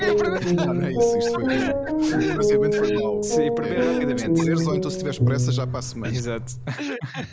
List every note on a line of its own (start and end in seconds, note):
0.00 0.23 G#3
0.23 0.44 F#3
0.44 0.91 F3
0.95 1.41 A#3
1.41 1.64 C4
1.65 1.87 C#4
1.87 2.09 D#4
2.09 2.33 D#3
2.36 3.30 G#3
3.30 3.75 A#3
3.75 4.22 B3
4.26 4.69 E3
4.69 5.16 F#3
5.19 5.66 B2